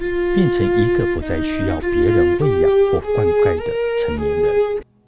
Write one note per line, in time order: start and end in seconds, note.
0.00 1.20 F4
1.20 1.80 D#4
1.82 2.40 F4
2.40 3.00 G4
3.03 3.58 G#4
3.58 4.17 A#4
4.17 4.77 G#4